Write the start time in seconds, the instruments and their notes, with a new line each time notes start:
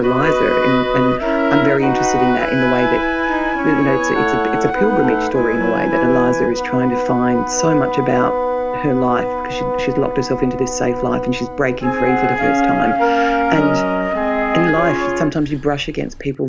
0.00 bassoon B3, clarinet F#4, oboe B4, flute D#5
1.19 bassoon C#4, clarinet E4, oboe A#4, flute E5
1.76 bassoon D#4, clarinet F#4, oboe B4, flute F#5
2.37 bassoon E4, clarinet E4, flute G#5
3.28 bassoon D#4
3.54 bassoon C#4, oboe C#5
3.83 bassoon B3
4.12 bassoon A3, flute F#5
4.73 bassoon B3, clarinet D#4, oboe B4
5.00 bassoon A3
5.32 bassoon G#3, clarinet E4, flute G#5
5.58 bassoon F#3
5.89 bassoon E3
6.50 bassoon B3, clarinet D#4, flute F#5
11.79 bassoon C4, oboe G#4, flute G#5
12.06 flute F#5
12.37 clarinet C#4, bassoon C#4, flute F5
12.99 bassoon A#3, oboe A#4
13.54 bassoon F#3, flute D#5
14.12 bassoon G#3, clarinet C4, oboe G#4
14.72 bassoon C#3, clarinet F4, flute C#5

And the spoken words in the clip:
Eliza. And and I'm very interested in that in the way that. You know, it's a, it's a it's a pilgrimage story in a way that Eliza is trying to find so much about her life because she, she's locked herself into this safe life and she's breaking free for the first time. And in life, sometimes you brush against people